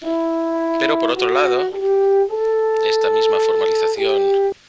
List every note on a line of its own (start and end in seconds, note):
0.02 1.15 E4
1.15 1.71 F#4
1.72 2.29 G4
2.29 3.96 A4
3.96 4.52 G4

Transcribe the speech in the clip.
Pero por otro lado, esta misma formalización